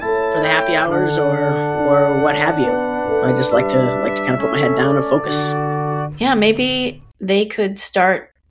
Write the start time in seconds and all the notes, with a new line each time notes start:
0.00 A3 E4 C#5 A5
0.44 G5
0.86 D3 D4 A4 F#5
1.76 D4
2.21 C#4
2.61 B3 B4
3.07 A3
3.50 G3 E5
4.35 A3 C#4 A4
4.81 D5
5.24 D3 F#4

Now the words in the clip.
for the happy hours or or what have you i just like to like to kind of put my head down and focus Yeah, maybe they could start